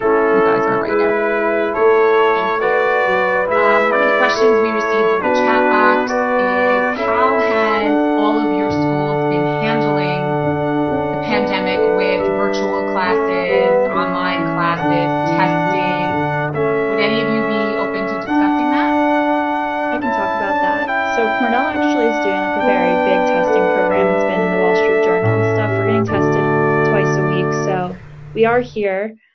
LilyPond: <<
  \new Staff \with { instrumentName = "trumpet" } { \time 4/4 \tempo 4 = 69 a'4 b'4 cis''4 d''4 | e''8 d''8 cis''4 b'4 d''4 | e''4 fis''2.~ | fis''2 e''2~ |
e''4 fis''2 e''4~ | e''4 fis''2 a''4 | g''4 fis''4 g''4 fis''8 e''8~ | e''2 d''2 | }
  \new Staff \with { instrumentName = "horn" } { \time 4/4 e'2 a'4 b'4~ | b'4 a'4 fis'4 b'4 | a'1~ | a'4 b'2 a'4~ |
a'1~ | a'1~ | a'2 b'2 | a'4. g'8 fis'2 | }
  \new Staff \with { instrumentName = "trombone" } { \time 4/4 cis'4 e'2 fis'4 | e'2 d'4 fis'4 | e'4 d'2.~ | d'2. cis'8 b8 |
cis'4 d'2 cis'4~ | cis'4 d'2 e'8 d'8 | e'4 d'2.~ | d'4 cis'4 a2 | }
  \new Staff \with { instrumentName = "tuba" } { \time 4/4 a4 gis4 a4. fis8 | gis4 a4 b2 | cis'4 d'4 d2 | d'8 cis'8 b8 a8 g4 a8 g8 |
fis8 e8 d8 e8 fis8 d8 a4~ | a4 d'2 cis'4~ | cis'4 d'4 b4 a8 g8 | a4 a,4 d2 | }
>>